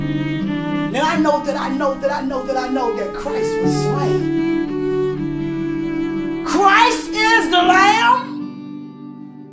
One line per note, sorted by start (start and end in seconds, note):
0.00 0.46 D#4
0.47 0.92 D4
0.92 2.32 D#4
2.34 3.27 G#4
3.27 3.72 A4
3.72 3.96 G#4
3.96 4.19 F#4
4.19 4.66 E4
4.69 5.16 F#4
5.18 6.56 E4
6.56 7.02 D#4
7.05 7.97 E4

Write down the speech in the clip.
Now I know that I know that I know that I know that Christ was slain. Christ is the lamb.